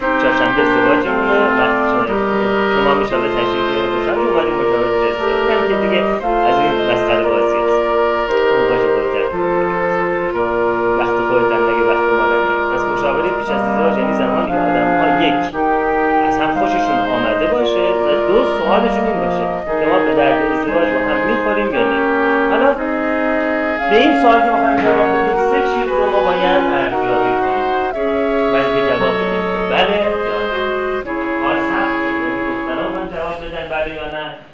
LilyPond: <<
  \new Staff \with { instrumentName = "flute" } { \time 4/4 \tempo 4 = 58 c''4. d''8 dis''2 | d''4. dis''8 f''8 dis''8 d''4 | c''2 d''2~ | d''4 dis''4 f''4 g''4 |
f''8 dis''8 d''4 dis''2 | c''4 cis''4 dis''4 f''4 | fis''4 gis''4 fis''4 e''4 | dis''2 cis''2 | }
  \new Staff \with { instrumentName = "oboe" } { \time 4/4 g'4 f'4 ais'4 c''4 | ais'2 c''4 ais'4~ | ais'4 a'4 ais'2~ | ais'2 gis'4 g'4 |
c''4 ais'2 gis'8 g'8 | gis'4 g'4 gis'2 | cis''8 ais'8 b'4 ais'8 c''8 cis''4~ | cis''4 c''4 gis'2 | }
  \new Staff \with { instrumentName = "clarinet" } { \time 4/4 dis'8 d'8 c'4 g'4 f'4~ | f'4 g'4 f'2 | g'4 f'2.~ | f'4 ais8 c'8 d'4 dis'4~ |
dis'4 f'4 ais4 dis'4~ | dis'4 cis'4 dis'4 cis'4~ | cis'8 fis'4 f'8 fis'4 gis'4 | a'4 gis'8 fis'8 e'2 | }
  \new Staff \with { instrumentName = "bassoon" } { \time 4/4 c'8 ais8 a4 g4 a4 | ais4 a8 g8 a4 ais4 | dis4 f4 ais,4 ais4 | gis4 g4 f4 dis4 |
gis4 ais8 gis8 g8 f8 dis4 | gis4 ais4 c'4 cis'4 | ais4 b8 cis'8 dis'4 cis'4 | fis4 gis4 cis2 | }
>>